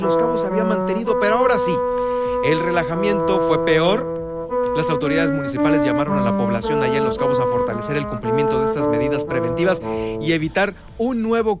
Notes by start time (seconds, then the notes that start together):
0.00 E3
0.48 F#3
1.04 B3
2.91 E3
4.48 B3
5.00 C#4
5.54 D4
6.06 G3
6.62 A3
7.16 B3
7.68 G#3
8.22 A3
8.75 D3
9.26 E3
9.79 A2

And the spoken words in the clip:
Los Cabos había mantenido, pero ahora sí, el relajamiento fue peor. Las autoridades municipales llamaron a la población allá en Los Cabos a fortalecer el cumplimiento de estas medidas preventivas y evitar un nuevo